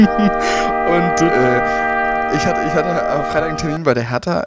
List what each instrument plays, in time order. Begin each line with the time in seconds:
0.00 bassoon D#3, clarinet A#3, oboe G4, flute D#5